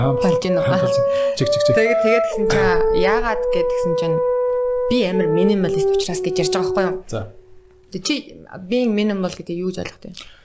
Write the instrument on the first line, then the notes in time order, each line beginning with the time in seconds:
horn
0.00 B4
0.42 C#5
1.39 D5
1.85 E5
2.31 A4
3.27 B4
5.11 A4
5.58 G4
6.09 F#4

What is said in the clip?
Болж гин үү? Чиг чиг чиг. Тэгээд тэгээд гисэн чинь яагаад гэд гисэн чинь би амар минималист учраас гэж ярьж байгаа байхгүй юу? За. Чи being minimal гэдэг юу гэж ойлгох вэ?